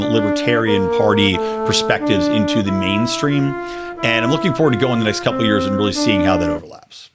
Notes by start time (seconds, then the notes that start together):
0.00 D4
0.65 A#3
1.31 A3
1.98 D4
2.65 E4
3.29 F4
3.97 E4
4.60 F4
5.27 C4
5.93 D4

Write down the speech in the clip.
libertarian party perspectives into the mainstream. And I'm looking forward to going the next couple years and really seeing how that overlaps